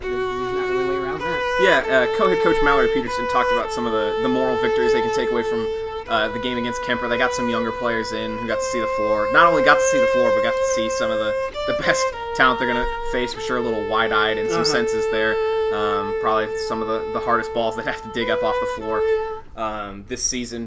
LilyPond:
\new Staff \with { instrumentName = "violin" } { \time 4/4 \tempo 4 = 99 fis'2 b'4 a'4~ | a'4 b'4 a'2~ | a'2 b'2~ | b'2 c''2~ |
c''2. d''8 c''8 | ais'2 a'2~ | a'1~ | a'2 b'4 a'4 | }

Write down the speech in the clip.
There's not really a way around that. Yeah, uh, co-head coach Mallory Peterson talked about some of the, the moral victories they can take away from uh, the game against Kuemper. They got some younger players in who got to see the floor. Not only got to see the floor, but got to see some of the, the best talent they're going to face. For sure, a little wide-eyed and some Uh-huh. senses there. Um, probably some of the, the hardest balls they have to dig up off the floor um, this season.